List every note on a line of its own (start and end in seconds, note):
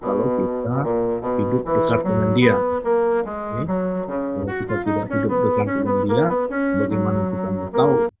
0.01 0.82 B2
0.83 1.21 A#2
1.21 1.61 B2
1.65 2.03 E3
2.03 2.40 F#3
2.40 2.80 B3
2.84 3.24 A#3
3.24 3.65 G#3
3.67 4.06 F#3
4.06 4.46 C#3
4.46 4.66 F#4
4.68 4.85 F4
4.85 5.05 D#4
5.09 5.28 C#4
5.28 5.65 B3
5.65 5.84 C#4
5.84 6.05 B3
6.08 6.28 A#3
6.28 6.48 B3
6.49 6.89 C#4
6.89 7.70 F#3
7.72 8.09 A#3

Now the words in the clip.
kalau kita hidup dekat dengan Dia. Oke. Kalau kita tidak hidup dekat dengan Dia, bagaimana kita mau tahu